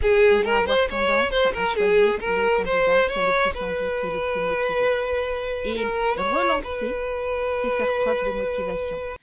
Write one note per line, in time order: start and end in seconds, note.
0.02 0.44 G#4
0.44 0.66 A#4
0.66 0.88 C5
0.90 1.30 C#5
1.30 1.52 C5
1.53 1.75 A#4
1.75 2.19 G#4
2.20 2.64 A#4
2.65 3.09 C5
3.09 3.53 C#5
3.54 5.74 B4
5.76 6.17 A#4
6.17 6.61 C#5
6.63 9.16 B4